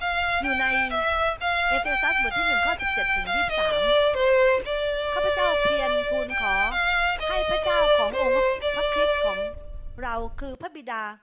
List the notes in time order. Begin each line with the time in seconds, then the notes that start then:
0.00 F5
0.43 G5
0.90 E5
1.40 F5
1.84 G5
2.30 F5
2.78 G5
3.26 F5
3.49 D#5
3.71 D5
4.14 C5
4.65 D5
6.29 G5
6.71 F5
7.19 D#5
7.64 D5
8.13 C5
8.61 D5